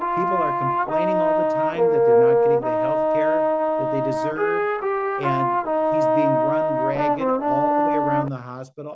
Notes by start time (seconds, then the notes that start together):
0.00 F4
0.88 D#4
1.75 A#3
2.61 D#4
4.36 G#4
4.81 G4
5.23 F4
5.65 D#4
6.96 D4
7.18 C4
7.40 D4